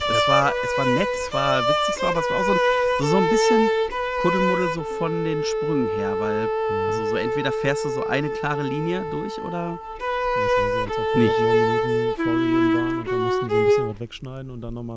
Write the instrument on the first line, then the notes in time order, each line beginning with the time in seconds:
violin
0.00 D5
0.42 B4
1.31 D5
1.98 C5
2.14 B4
3.01 A4
3.90 B4
4.77 A4
9.99 B4
10.88 A4
12.17 E4
13.06 F#4
13.48 G#4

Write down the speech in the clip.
Es, war, es war nett, es war witzig so, aber es war auch so ein, so, so ein bisschen Kuddelmuddel so von den Sprüngen her, weil Mhm. also so entweder fährst du so eine klare Linie durch oder es war so, als ob Nicht. 109 Minuten vorgegeben waren und da mussten sie ein bisschen was wegschneiden und dann nochmal